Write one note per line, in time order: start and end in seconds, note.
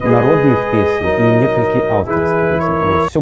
0.00 1.01 G#3
0.00 1.03 G#4
0.00 1.02 B4
0.00 2.06 D#5
1.01 2.04 F#3
1.01 2.05 D#4
1.01 2.05 A#4
2.05 3.08 E3
2.05 3.08 E4
2.05 2.57 G#4
2.05 2.59 B4
2.59 3.08 A#4
2.59 3.08 C#5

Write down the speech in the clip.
народных песен і некалькі аўтарскіх песен ось все